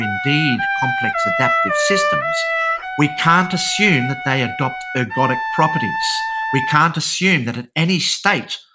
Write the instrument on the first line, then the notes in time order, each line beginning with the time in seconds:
trumpet
0.00 F#5
0.57 G5
1.13 E5
1.68 D5
2.21 E5
2.81 F#5
5.09 A5